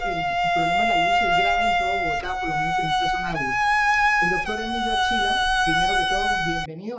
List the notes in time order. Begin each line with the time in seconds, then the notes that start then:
0.00 F5
2.24 F#5
3.34 G#5
4.45 F#5